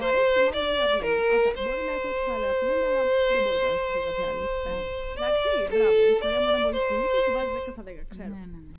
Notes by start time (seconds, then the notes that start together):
0.00 C5
0.53 D5
1.02 A#4
1.55 C5
5.16 D5
5.71 A4
6.21 D5
6.72 C5